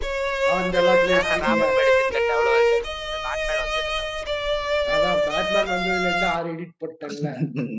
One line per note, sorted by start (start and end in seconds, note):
0.02 0.72 C#5
0.72 1.07 C5
1.07 1.22 C#5
1.22 1.39 D#5
1.42 2.10 C5
2.10 2.81 A#4
2.84 4.25 D#5
4.25 5.29 D5
5.29 5.65 D#5
5.65 6.36 F5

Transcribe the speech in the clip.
அவன் எல்லாத்துலயும் ராபர்ட் அவ்வளவா இருக்காது. பேட்மேன் வந்ததுல இருந்தா வச்சேன். அதான் பேட்மேன் வந்ததுல இருந்து ஆறு எடிட் போட்டேன்ல.